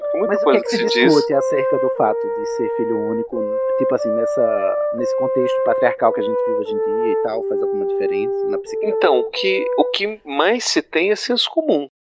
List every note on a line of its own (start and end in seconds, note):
0.00 0.64 D5
0.64 1.31 A#4
1.31 1.95 C5
1.95 3.28 A#4
3.32 3.98 C5
3.98 4.97 D5
4.97 5.97 C5
5.98 6.65 B4
6.65 7.31 A4
7.31 8.65 G4
8.65 9.32 A4
9.33 10.00 B4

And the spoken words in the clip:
Porque muita Mas coisa o que, é que, que se discute diz... acerca do fato de ser filho único, tipo assim, nessa, nesse contexto patriarcal que a gente vive hoje em dia e tal, faz alguma diferença na psique? Então, o que, o que mais se tem é senso comum.